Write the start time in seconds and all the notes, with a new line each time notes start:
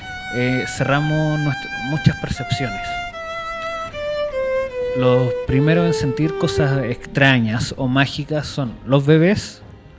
0.00 F#5
0.78 G5
2.34 F5
3.12 E5
3.92 D5
4.31 C5
4.69 B4
5.46 A4
6.21 G4